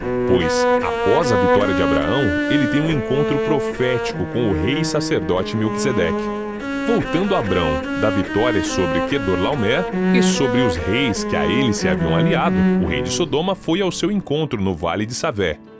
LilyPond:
\new Staff \with { instrumentName = "cello" } { \time 4/4 \tempo 4 = 145 b,4 b4 ais4 b4 | cis'4 d'2 a4~ | a4 ais4 dis2~ | dis4 gis2. |
cis'4 c'8 ais8 c'4 cis'4 | dis'4 c'4 cis'4 ais4 | fis4 b4 ais4 gis4~ | gis8 fis8 e4 fis4 b,4 | }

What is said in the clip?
Pois, após a vitória de Abraão, ele tem um encontro profético com o rei sacerdote Melquisedeque. Voltando a Abrão da vitória sobre Kedorlaomer, e sobre os reis que a ele se haviam aliado, o rei de Sodoma foi ao seu encontro no vale de Savé,